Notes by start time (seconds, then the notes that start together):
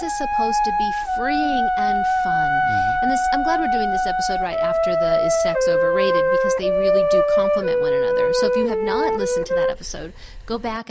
0.00 G#5
1.05 F#5
4.49 E5
5.54 C5
6.61 D5
7.62 B4
8.67 A4
9.18 B4
9.48 C5